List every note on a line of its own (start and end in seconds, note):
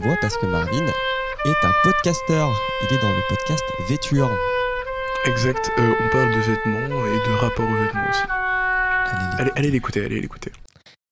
0.00 0.30 G#4
0.30 0.65 A#4
0.66 1.35 C5
1.38 2.05 D5
2.05 4.12 C5
4.16 4.85 B4
4.85 5.53 C5
5.53 6.89 A4
6.89 7.58 B4
7.58 7.92 A4
7.93 8.27 G4
8.27 9.65 F#4